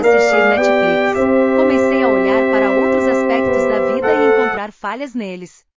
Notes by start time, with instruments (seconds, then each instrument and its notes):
0.00 tuba A#3, trombone A#4, horn D5, trumpet F5
0.31 trombone G#4
0.56 tuba B3, trombone G4, trumpet G5
1.14 tuba C4, horn C5, trumpet E5
3.45 tuba B3
4.01 tuba A3, trombone A4, trumpet F#5